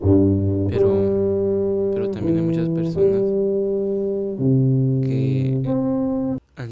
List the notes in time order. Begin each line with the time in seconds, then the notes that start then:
0.02 G2
0.73 G3
2.21 E3
2.95 G3
4.38 C3
5.65 C4